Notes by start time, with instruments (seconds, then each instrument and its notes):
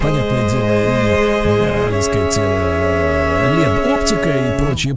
0.00 cello G#3, viola G#4, violin C5 D#5
1.89 cello C#4, violin C#5 E5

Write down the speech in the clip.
понятное дело, и, э, так сказать, э, LED-оптика и прочее,